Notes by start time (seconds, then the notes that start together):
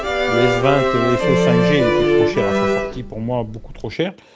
0.00 G4 D5 F5
0.07 B3
0.60 C4 C5 E5
1.19 F3 A4 D5
1.77 D3 F4 B4
2.04 A4
2.32 G3 G4 B4 E5